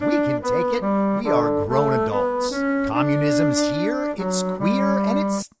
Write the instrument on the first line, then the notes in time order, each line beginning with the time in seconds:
bassoon
0.00 D4
0.42 B3
0.80 G3
1.23 D3
1.69 A3
2.10 B3
2.50 C#4
2.92 D4
4.17 F#3
4.58 G3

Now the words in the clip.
We can take it. We are grown adults. Communism's here, it's queer, and it's